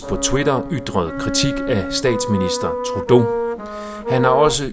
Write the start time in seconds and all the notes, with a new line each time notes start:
0.01 C#3
1.04 C#4
2.03 B3
3.06 A#3
3.57 G#3
4.04 A#3